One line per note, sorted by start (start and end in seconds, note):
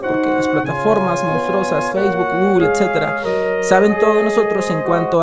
0.00 0.63 D#4
0.00 0.66 F#4
0.00 0.65 C5
0.00 0.65 F#5
0.63 1.27 C#3
0.63 1.96 F4
0.63 4.54 C#5
0.63 1.94 G#5
1.31 1.92 B3
1.92 2.56 A#3
1.92 2.60 F#4
1.92 2.60 F#5
2.60 3.24 G#3
2.60 3.22 G#4
2.60 3.24 F5
3.22 3.88 F#3
3.22 3.87 A#4
3.22 5.15 D#5
3.87 5.15 G#3
3.87 4.84 G#4
4.54 5.15 C5
4.84 5.15 F#4